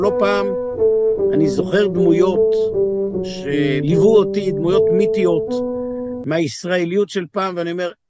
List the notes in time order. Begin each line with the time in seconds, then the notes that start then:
0.01 B3
0.77 A3
1.17 G3
1.56 F#3
1.96 G3
2.33 A3
2.73 G3
3.12 F#3
3.50 D3
3.90 G3
4.70 A3
5.47 B3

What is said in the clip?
לא פעם אני זוכר דמויות שליוו אותי, דמויות מיתיות מהישראליות של פעם, ואני אומר,